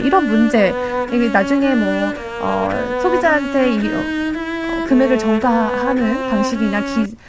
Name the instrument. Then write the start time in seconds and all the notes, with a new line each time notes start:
cello
0.00 D4
0.54 B3
1.08 C#4
1.62 D4
2.15 A#3
2.71 B3
3.25 C#4
3.81 D#4
4.34 E4
4.88 A3
5.41 B3
5.99 C4
6.53 C#4